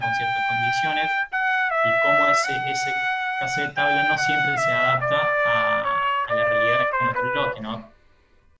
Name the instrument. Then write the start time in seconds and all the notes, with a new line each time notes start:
trumpet
0.00 G5
1.31 F#5
1.70 E5
2.43 F#5
3.76 G5
4.17 F#5
4.56 E5
5.00 D5
5.84 C#5
6.29 D5
6.92 C5
7.14 B4